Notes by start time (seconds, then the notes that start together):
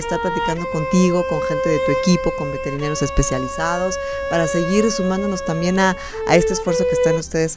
0.00 A#4
0.56 C5
2.79 C#5
6.11 A4
6.66 B4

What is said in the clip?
estar platicando contigo, con gente de tu equipo, con veterinarios especializados, para seguir sumándonos también a, a este esfuerzo que están ustedes